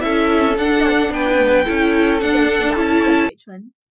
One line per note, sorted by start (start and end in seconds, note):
0.00 0.57 C#4
0.00 0.55 E4
0.00 1.13 A4
0.00 0.55 E5
0.57 1.10 D4
0.57 1.65 D4
0.57 1.12 F#5
1.10 1.64 B3
1.10 1.65 B4
1.10 2.20 G5
1.65 2.22 C#4
1.65 2.19 E4
1.65 3.29 A4
2.20 2.75 D4
2.20 2.76 D4
2.20 2.74 F#5
2.75 3.29 C#4
2.75 3.29 E4
2.75 3.29 A5